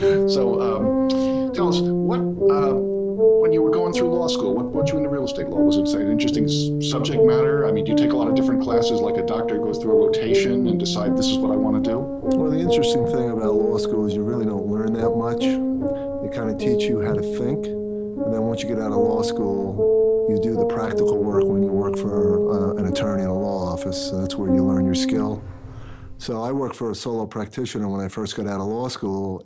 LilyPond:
\new Staff \with { instrumentName = "tuba" } { \time 4/4 \tempo 4 = 76 g4 c'4 f4 g4 | a4 b4 cis'4 d'4 | d4 a4 d'8 c'8 ais4~ | ais8 a8 g8 f8 c'4 cis'8 c'8 |
ais4 gis2 ais8 c'8 | cis'4 gis2 cis'4 | ais4 a4 ais8 gis8 g4 | gis4 cis'2 c'4 | }